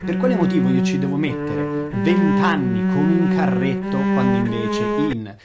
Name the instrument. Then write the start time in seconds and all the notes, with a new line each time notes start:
cello
0.01 F#3
1.27 D3
1.92 G3
2.55 F#3
3.82 G3
4.47 G#3